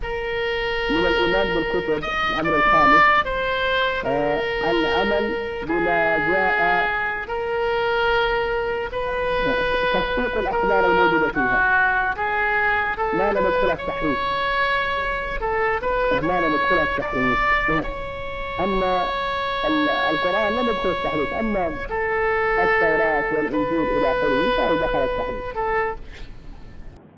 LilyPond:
\new Staff \with { instrumentName = "oboe" } { \time 4/4 \tempo 4 = 74 ais'2~ ais'8 dis''8 d''4 | c''4 ais'2 gis'4~ | gis'4 ais'2 b'4~ | b'4 ais'4 fis'4 gis'4 |
a'8 b'8 cis''2 a'8 b'8 | cis''4 d''4 cis''2~ | cis''2. a'4~ | a'4 b'2~ b'8 a'8 | }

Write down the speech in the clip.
من الإيمان بالكتب الأمر الخامس آه العمل بما جاء تصديق الأخبار الموجودة فيها. ما لم يدخلها التحريف. ما لم يدخلها التحريف. أما القرآن لم يدخل التحريف. أما التوراة والإنجيل إلى آخره فهي دخل التحريف.